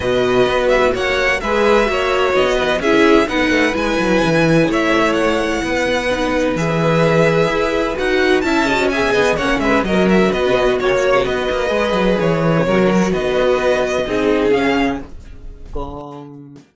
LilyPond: <<
  \new Staff \with { instrumentName = "violin" } { \time 4/4 \tempo 4 = 128 dis''4. e''8 fis''4 e''4~ | e''4 dis''4 e''4 fis''4 | gis''2 e''4 fis''4~ | fis''2 e''2~ |
e''4 fis''4 a''4 gis''4 | fis''8 e''8 dis''8 e''8 dis''4 cis''4 | dis''2 cis''2 | dis''2. f''4 | }
  \new Staff \with { instrumentName = "violin" } { \time 4/4 b'2 cis''4 b'4 | cis''4. b'8 gis'4 b'4~ | b'2 cis''2 | b'1~ |
b'2 e''8 dis''8 e''8 dis''8 | cis''8 b'8 ais'4 b'4 cis''4 | b'2. ais'4 | b'2 gis'2 | }
  \new Staff \with { instrumentName = "viola" } { \time 4/4 fis'2. gis'4 | fis'2 e'4 dis'4 | e'1~ | e'4 dis'4 gis'2~ |
gis'4 fis'4 e'8 fis'8 gis'4 | cis'4 fis'2.~ | fis'4 gis'2 fis'4~ | fis'2 dis'4 cis'4 | }
  \new Staff \with { instrumentName = "cello" } { \time 4/4 b,4 b4 ais4 gis4 | ais4 b4 cis'4 b8 a8 | gis8 fis8 e4 a2 | b2 e2 |
e'4 dis'4 cis'4. b8 | ais8 gis8 fis4 b4 ais4 | b8 ais8 gis8 fis8 e4 fis4 | b2 c'4 cis'4 | }
>>